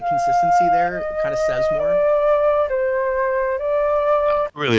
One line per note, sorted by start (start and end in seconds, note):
0.00 0.90 F5
0.90 1.79 D#5
1.79 2.68 D5
2.69 3.58 C5
3.58 4.48 D5